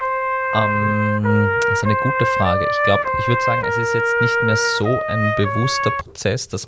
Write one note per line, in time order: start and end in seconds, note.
0.00 1.20 C5
1.24 1.84 A#4
1.84 2.44 C5
2.44 3.04 D5
3.04 3.63 C5
3.63 4.83 A#4
4.84 5.43 D#5
5.43 6.01 C#5